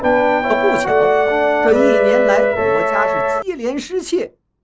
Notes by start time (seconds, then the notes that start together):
0.00 B3 D4 B4 G5
0.42 E4 C#5
0.83 A3 F#4 D5 F#5
1.29 D4
1.68 G#3 B4 E5
2.56 A3 A4 C#5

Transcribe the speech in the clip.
可不巧，这一年来我家是接连失窃，